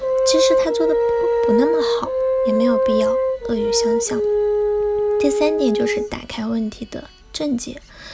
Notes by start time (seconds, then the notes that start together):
0.00 C5
0.67 A#4
2.04 C5
3.41 A#4
4.06 G#4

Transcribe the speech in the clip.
即使他做的不不那么好，也没有必要恶语相向。第三点就是打开问题的症结，